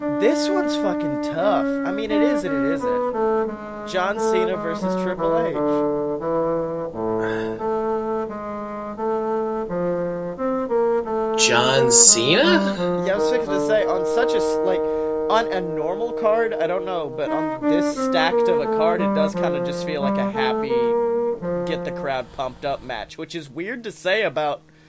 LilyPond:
\new Staff \with { instrumentName = "bassoon" } { \time 4/4 \tempo 4 = 87 d'2 cis'4 d'8 cis'8 | b8 a8 gis4 a8 gis8 fis8 e8 | d4 e4 a,4 a4 | gis4 a4 f4 c'8 ais8 |
a4 ais8 gis8 g8 f8 dis8 d8 | dis1~ | dis4 dis'8 d'8 c'8 ais8 a8 g8 | f4 g8 a8 ais4 f4 | }